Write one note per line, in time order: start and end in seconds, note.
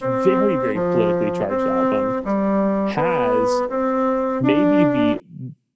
0.00 0.74 C4
0.74 1.48 F3
1.48 2.22 C4
2.25 2.94 G3
2.94 3.68 B3
3.69 4.42 C4
4.42 5.16 D4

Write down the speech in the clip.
very, very politically charged album, has maybe the